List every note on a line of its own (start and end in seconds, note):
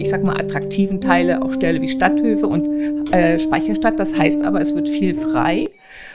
0.00 1.01 G3
1.01 2.04 C4
2.04 3.08 D4
3.09 4.12 D#4
4.12 5.16 D4
5.16 5.66 D#4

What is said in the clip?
ich sag mal, attraktiven Teile, auch Ställe wie Stadthöfe und äh, Speicherstadt. Das heißt aber, es wird viel frei.